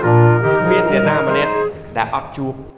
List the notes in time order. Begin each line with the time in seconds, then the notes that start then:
0.00 A#2 D4 F4 A#4
0.40 D#3 D#4 G4
0.61 F3 G#4
0.83 G3 A#4
1.05 D#3
1.26 G#3 C5
1.49 G#4